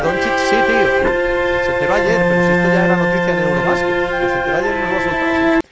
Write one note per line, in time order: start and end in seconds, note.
0.00 1.04 E4
0.00 1.02 G4
0.00 5.61 C5
0.00 1.03 G5
1.03 2.06 F4
1.03 5.12 F4
1.03 4.08 A5
2.06 3.58 F3
3.61 4.61 F4
4.10 4.61 G5
4.61 5.61 E4
4.61 5.61 A5
5.12 5.61 E4